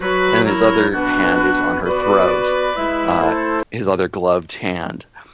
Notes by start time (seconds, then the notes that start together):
0.00 F#3 F#4 B4 C#5
0.23 B4
0.44 E4 A#4 C#5
0.91 B2 D4 F#4 B4
1.82 B3 F#4 B4 D5
2.75 G#3 E4 E5
3.19 A3 A4 C5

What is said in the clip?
and his other hand is on her throat, uh, his other gloved hand.